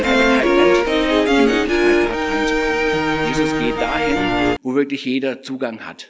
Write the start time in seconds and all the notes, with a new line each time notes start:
0.00 A3 C4 C5 F5
0.41 A#3 F4 A#4 C#5
0.85 C4 D#4 D#5
1.08 G#4
1.26 C#4 F5
1.46 D#4 F#5
1.67 D4 F4 A#4 G#5
2.10 D#4 G5
2.93 D#3
3.75 A#3 F5
4.14 A#2 D4
4.37 G#4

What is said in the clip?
Da hätte kein Mensch die Möglichkeit gehabt, reinzukommen. Jesus geht dahin, wo wirklich jeder Zugang hat.